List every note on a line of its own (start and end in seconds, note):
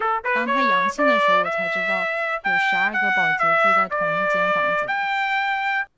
0.00 0.23 A4
0.24 0.46 B4
0.46 0.95 C#5
0.98 1.44 D5
1.44 2.42 E5
2.43 2.92 G5
2.92 3.38 F#5
3.38 3.87 E5
3.90 4.87 D5
4.87 5.85 G5